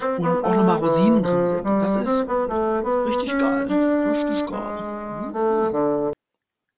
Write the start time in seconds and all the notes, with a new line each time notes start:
0.00 C4
0.22 B3
0.42 A3
0.80 E3
1.22 F3
1.63 G3
2.04 C4
2.27 B3
2.48 A3
2.83 B3
3.26 C#4
3.67 D4
4.51 G#3
5.32 A3
5.71 D3